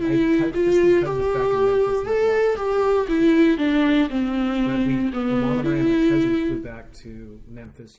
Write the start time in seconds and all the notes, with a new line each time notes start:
0.00 E4
0.54 F4
1.05 G4
2.05 A4
2.56 G4
3.08 E4
3.58 D4
4.09 C4
5.13 B3
5.63 E4